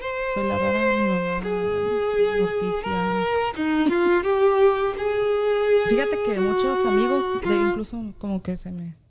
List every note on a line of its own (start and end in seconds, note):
0.00 1.41 C5
1.43 2.83 G#4
2.83 3.53 A#4
3.56 3.89 D#4
3.89 4.23 F4
4.23 4.94 G4
4.98 6.36 G#4
6.36 7.41 F#4
7.44 7.79 F4